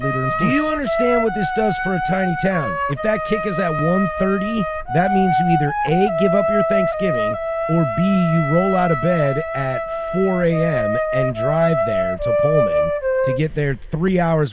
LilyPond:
\new Staff \with { instrumentName = "flute" } { \time 4/4 \tempo 4 = 143 dis''2 e''4 fis''4~ | fis''2 cis''4 dis''4~ | dis''2.~ dis''8 fis''8~ | fis''4. gis''8 fis''8 e''4.~ |
e''8 dis''4 e''2~ e''8~ | e''1~ | e''4 dis''2 e''4~ | e''4 d''2 c''4 | }